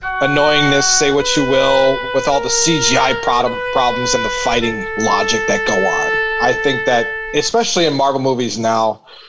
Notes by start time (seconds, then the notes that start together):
0.02 F#4
1.17 B4
2.31 A#4
3.45 B4
4.60 A4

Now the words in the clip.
annoyingness. Say what you will, with all the CGI problem, problems and the fighting logic that go on. I think that, especially in Marvel movies now,